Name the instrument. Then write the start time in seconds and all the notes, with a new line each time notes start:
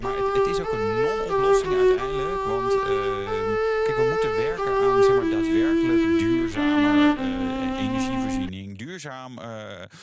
viola
0.02 G4
0.63 A4
1.29 G4
1.65 F#4
1.98 G4
3.26 A4
4.57 G4
5.21 E4
6.56 D4
7.16 C4